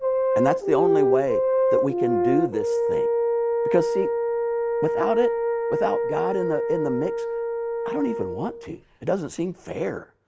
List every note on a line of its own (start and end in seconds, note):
0.00 0.61 C5
0.61 1.23 G4
1.26 1.88 C5
1.88 2.51 F4
2.52 8.77 A#4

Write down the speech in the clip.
And that's the only way that we can do this thing. Because, see, without it, without God in the, in the mix, I don't even want to. It doesn't seem fair.